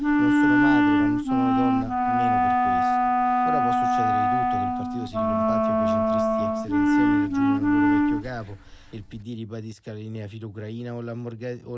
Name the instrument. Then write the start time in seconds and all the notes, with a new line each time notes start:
clarinet
0.00 D4
1.23 C4
1.86 B3
5.11 A3
6.67 D4
7.28 C#4
7.59 D4